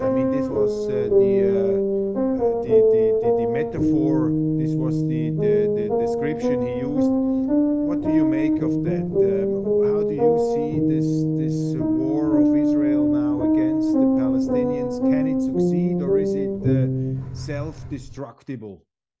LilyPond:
\new Staff \with { instrumentName = "tuba" } { \time 4/4 \tempo 4 = 112 c'4 gis4 g2 | c'8 ais8 a4 ais4 dis4~ | dis2 gis4 ais4 | b4 c'4 d'4 dis'4 |
dis8 f8 g4 gis4 ais4 | dis2 dis'4 d'4~ | d'4 dis'4 c'4 b4 | c'4 f4 g4 c4 | }